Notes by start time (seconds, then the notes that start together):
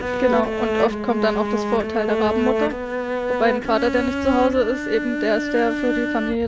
0.00 B3
0.44 A3
0.89 G#3
1.81 A3
2.70 B3
3.64 C#4
4.52 D4